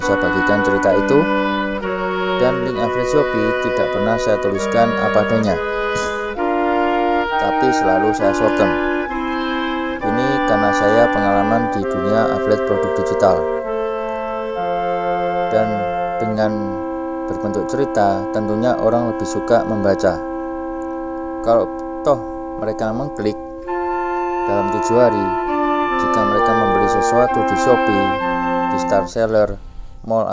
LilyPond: <<
  \new Staff \with { instrumentName = "flute" } { \time 4/4 \tempo 4 = 66 b'2 cis''4 dis''4~ | dis''2. f''4 | g''4 gis''2 g''4~ | g''4 e''2. |
f''2 g''2~ | g''1~ | g''2 a''2~ | a''4 g''2 a''4 | }
  \new Staff \with { instrumentName = "oboe" } { \time 4/4 fis'4 b'4 ais'4 b'4~ | b'4 cis''4 b'4 ais'4~ | ais'4 b'4 c''4 d''4~ | d''4 c''2.~ |
c''1~ | c''1~ | c''1 | d''2 c''2 | }
  \new Staff \with { instrumentName = "clarinet" } { \time 4/4 d'2 fis'2~ | fis'4 ais'4 gis'4 f'4 | dis'4 f'4 e'4 d'4~ | d'4 g'2 a'4~ |
a'2 e'2~ | e'1~ | e'2 f'2~ | f'2 e'4 c'4 | }
  \new Staff \with { instrumentName = "bassoon" } { \time 4/4 b4 g4 fis4 b4~ | b4 g4 gis4 d'4 | dis'4 d'4 c'4 b4~ | b4 c'4 ais4 a4 |
f2 c'2~ | c'1~ | c'2 f'4 e'4 | d'8 c'8 ais4 c'4 f4 | }
>>